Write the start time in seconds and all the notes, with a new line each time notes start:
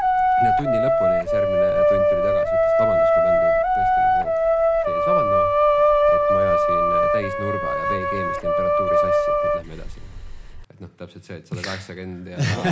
0.00 F#5
0.63 E5
1.25 D5
2.44 E5
3.63 F#5
4.24 E5
4.84 D5
7.20 C#5
8.43 D5